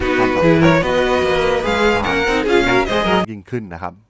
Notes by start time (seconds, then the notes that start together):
0.00 B3 D#4 F#4 B4
0.41 E3 E4 G#4
0.60 A#4 C#5
0.81 B3 F#4 B4 D#5
1.22 A#3
1.62 G#3 G#4 F5
2.02 A#3 C#4 A#4 F#5
2.27 C4 D#4
2.43 C#4 F4 G#4 F5
2.64 F#4 A#4
2.85 G#3 G#4 C5 D#5
3.04 F#3 A#4